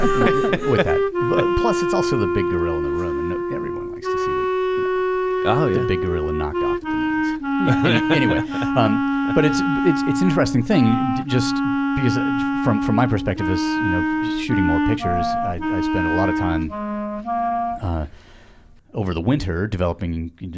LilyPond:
\new Staff \with { instrumentName = "clarinet" } { \time 4/4 \tempo 4 = 108 g'4 gis'8 g'8 f'2~ | f'2.~ f'16 fis'8.~ | fis'2.~ fis'8. f'16~ | f'16 dis'4 cis'4 dis'4 cis'8.~ |
cis'2.~ cis'16 c'8.~ | c'16 cis'2.~ cis'8. | dis'2 d'4 ais4 | dis'2 gis4 ais4 | }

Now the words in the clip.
with, with that. But plus, it's also the big gorilla in the room, and everyone likes to see the you know oh the big gorilla knocked off at the knees. Any- anyway, um, but it's it's it's an interesting thing, just because uh, from from my perspective as you know shooting more pictures, I, I spend a lot of time. Uh, over the winter, developing,